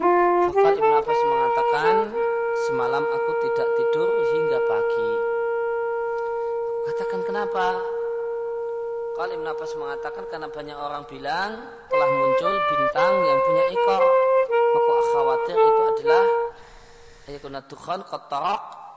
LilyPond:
\new Staff \with { instrumentName = "saxophone" } { \time 4/4 \tempo 4 = 116 f'4 g'8 a'8 ais'4. a'8 | ais'1~ | ais'1~ | ais'1~ |
ais'1~ | ais'2. c''4 | d''4 c''4. ais'8 c''4 | ais'2 a'4 ais'4 | }